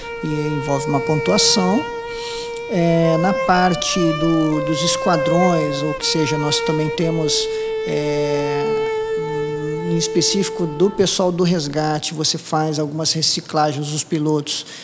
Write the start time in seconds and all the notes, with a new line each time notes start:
0.00 A#4
3.01 C5
3.52 D5
4.51 C5
5.99 A#4
7.01 A4